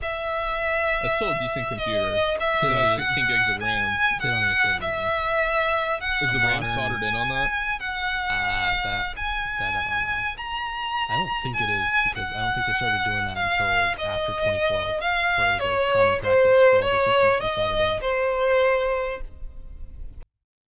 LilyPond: \new Staff \with { instrumentName = "violin" } { \time 4/4 \tempo 4 = 100 e''2. dis''4 | e''4 fis''4 gis''4 fis''4 | e''2 fis''4 gis''4~ | gis''4 fis''2~ fis''16 gis''8.~ |
gis''4~ gis''16 ais''2 gis''8.~ | gis''16 fis''2 f''4 dis''8.~ | dis''4 f''4 cis''4 c''4 | cis''4 dis''4 c''2 | }